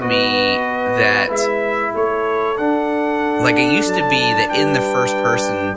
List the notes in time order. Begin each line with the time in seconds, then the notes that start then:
0.00 B3 F#4 B4 D#5
1.28 G#3 E4 E5
1.94 A3 A4 C#5
2.57 D4 F#5
3.85 F#3 A5
4.49 G3 B4 G5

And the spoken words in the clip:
me that like it used to be that in the first person